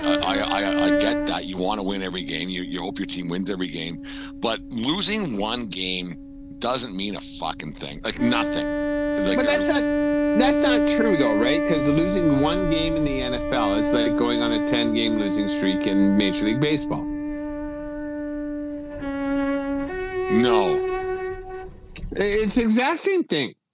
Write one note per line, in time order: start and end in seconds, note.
0.00 0.22 D4
0.24 0.46 C#4
0.46 1.32 D4
1.32 8.15 C#4
8.18 18.99 D4
19.00 19.87 C#4
19.87 21.64 F#4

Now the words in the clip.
I, I I get that. You want to win every game. You you hope your team wins every game, but losing one game doesn't mean a fucking thing. Like nothing. Like, but that's not that's not true though, right? Because losing one game in the NFL is like going on a 10 game losing streak in Major League Baseball. No. It's the exact same thing.